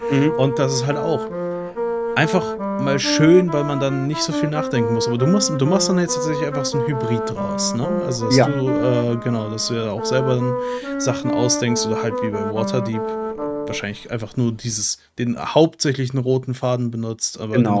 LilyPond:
\new Staff \with { instrumentName = "bassoon" } { \time 4/4 \tempo 4 = 139 ais2 a4 f4 | ais4 a4 g4 d'4 | e'4 f'8 e'8 d'8 c'8 ais4 | c'4 f4 b4 c'8 ais8 |
a4 g4 f4 b8 cis'8 | d'4 gis2 a4 | b4 cis'4 d'4 a4 | b8 a8 g4 a4 d4 | }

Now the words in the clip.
Mhm. Und das ist halt auch einfach mal schön, weil man dann nicht so viel nachdenken muss. Aber du machst, du machst dann jetzt tatsächlich einfach so ein Hybrid draus, ne? Also, dass ja. du, äh, genau, dass du ja auch selber dann Sachen ausdenkst oder halt wie bei Waterdeep wahrscheinlich einfach nur dieses, den hauptsächlichen roten Faden benutzt, aber genau.